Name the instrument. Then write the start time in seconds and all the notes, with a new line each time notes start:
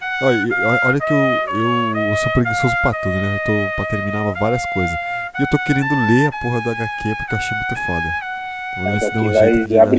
trumpet
0.00 F#5
0.49 F5
0.99 D#5
1.46 C#5
1.94 D#5
2.44 F5
2.92 D#5
4.34 F5
5.33 F#5
5.81 A5
6.31 G#5
7.27 F#5
7.75 G#5
8.21 F#5